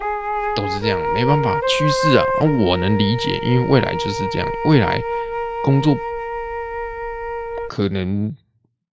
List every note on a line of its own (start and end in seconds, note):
0.00 0.79 G#4
0.81 1.61 A#4
1.61 2.42 C5
2.44 7.70 A#4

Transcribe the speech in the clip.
都是这样，没办法，趋势啊，我能理解，因为未来就是这样，未来工作可能